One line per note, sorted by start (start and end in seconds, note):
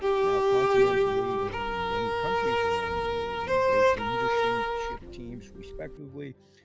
0.00 1.49 G4
1.52 3.47 A#4
3.47 3.97 C5
3.98 4.97 A#4